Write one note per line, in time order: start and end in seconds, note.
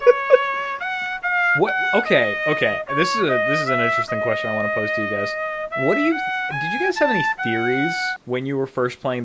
0.00 0.80 C#5
0.80 1.21 F#5
1.22 1.63 F5
1.65 2.04 F#5
2.04 2.86 D#5
2.86 3.27 C#5
3.28 3.65 D#5
3.65 4.06 E5
4.08 5.71 D#5
5.71 6.11 E5
6.11 6.51 F#5
6.51 6.92 G#5
6.95 7.36 A5
7.37 8.16 F#5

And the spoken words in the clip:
Okay, okay. This is a this is an interesting question I want to pose to you guys. What do you th- did you guys have any theories when you were first playing